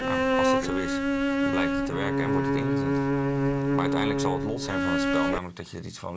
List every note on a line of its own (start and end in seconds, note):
0.00 0.63 C4
0.64 1.89 C#4
1.89 4.69 C#3
4.69 5.32 C#4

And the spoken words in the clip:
Nou, als dat zo is, dan blijkt het te werken en wordt het ingezet. Maar uiteindelijk zal het lot zijn van het spel, namelijk dat je er iets van